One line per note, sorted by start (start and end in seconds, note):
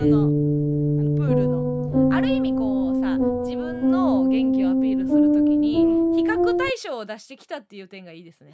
0.00 1.27 D3
1.27 1.91 B3
1.93 3.19 C4
3.19 3.81 B3
3.81 5.09 C4
5.09 5.72 D4
5.73 6.35 E4
6.35 6.67 F4